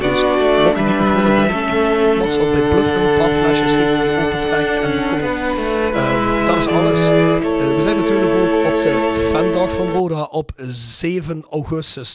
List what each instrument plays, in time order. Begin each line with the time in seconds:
0.00 cello B3, viola D4, violin F#4 D5
0.38 cello A3
0.74 cello G3, violin B4 E5
1.48 cello A3, viola C#4, violin A4
2.24 cello D3, viola D4, violin F#5
4.47 cello D4
4.82 cello C#4
5.20 cello B3, violin B4
5.56 cello A3
5.92 cello G#3, viola E4, violin E5
6.66 cello E3, violin G#4 D5
7.41 cello A3, violin A4 C#5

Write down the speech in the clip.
Dus mocht je die nog willen drinken. Ik denk dat Marcel bij Bluff nog een paar flesjes heeft die die opentrekt en verkoopt. Ehm, dat is alles. Eh, we zijn natuurlijk ook op de fandag van Roda op 7 augustus.